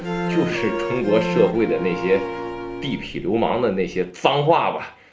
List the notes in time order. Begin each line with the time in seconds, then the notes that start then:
0.00 F3 F4 A4 F5
0.29 D#5
0.50 A#3 A#4 C#5
1.02 F3 A4 C5
1.41 D#4
1.54 A#2 C#4 F4 A#4